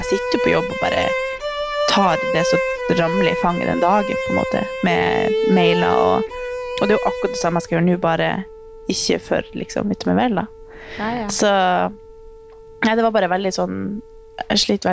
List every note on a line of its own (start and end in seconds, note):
0.00 0.69 B4
0.69 1.39 C5
1.40 2.08 D5
2.08 2.77 C5
2.77 3.46 B4
3.49 4.88 C5
4.88 6.27 A4
6.29 7.66 B4
7.66 14.64 A4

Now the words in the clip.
Jeg sitter jo på jobb og bare tar det som ramler i fanget den dagen, på en måte, med mailer og Og det er jo akkurat det samme jeg skal gjøre nå, bare ikke for liksom litt med vel, da. Ja, ja. Så Nei, det var bare veldig sånn Jeg sliter